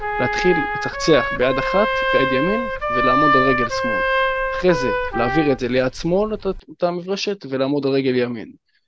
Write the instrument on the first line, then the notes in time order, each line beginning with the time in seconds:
oboe
0.00 G#4
0.92 C#5
1.40 C5
2.80 D5
3.69 C5
4.66 B4
5.11 G4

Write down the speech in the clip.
להתחיל לצחצח ביד אחת, ביד ימין, ולעמוד על רגל שמאל. אחרי זה, להעביר את זה ליד שמאל, את ה- את המברשת, ולעמוד על רגל ימין.